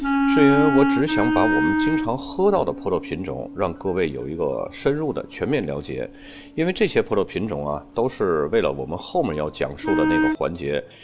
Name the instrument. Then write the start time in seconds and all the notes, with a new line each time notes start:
clarinet
0.00 C#4
1.04 D#4
2.05 C#4
9.83 D#4